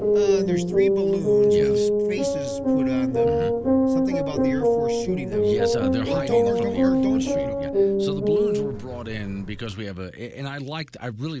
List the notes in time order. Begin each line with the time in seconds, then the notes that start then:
0.00 G#3
0.24 G3
0.47 F3
0.72 G3
1.23 G#3
2.16 C#4
2.64 C4
3.14 A#3
3.64 C4
4.10 C#4
4.36 C4
4.60 A#3
5.06 F#3
5.31 G#3
5.58 A#3
5.80 C4
6.06 C#4
6.28 A#3
6.76 C4
7.25 C#4
7.73 G3
8.21 G#3